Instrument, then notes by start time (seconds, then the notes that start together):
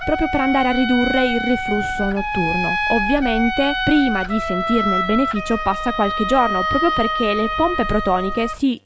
oboe
0.00 F#5
2.16 G#5
3.21 F#5
4.29 E5
5.34 D#5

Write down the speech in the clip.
proprio per andare a ridurre il riflusso notturno. Ovviamente prima di sentirne il beneficio passa qualche giorno, proprio perché le pompe protoniche si